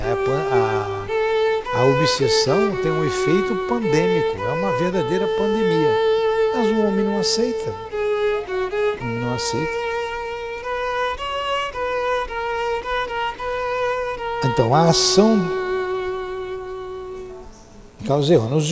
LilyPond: \new Staff \with { instrumentName = "violin" } { \time 4/4 \tempo 4 = 110 g'2 a'4 b'4 | a'8 g'8 fis'2 a'4 | b'4 a'2.~ | a'2~ a'8 gis'4 fis'8 |
gis'8 ais'2. b'8~ | b'8 cis''4 b'4 ais'4 b'8 | ais'8 b'4. ais'4 fis'4~ | fis'1 | }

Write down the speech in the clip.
a, a, a obsessão tem um efeito pandêmico, é uma verdadeira pandemia. Mas o homem não aceita. O homem não aceita. Então, a ação causa errôneos.